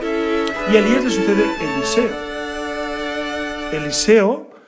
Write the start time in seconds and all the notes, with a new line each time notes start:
0.00 C#4 E4 A4 E5
0.54 D4 G#4 B4
0.80 F#4
1.02 C#4 E4 A4 A5
1.31 B4
1.56 A3 A4 C#5
2.06 D4 D5 F#5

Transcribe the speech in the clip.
Y a Elías le sucede Eliseo. Eliseo,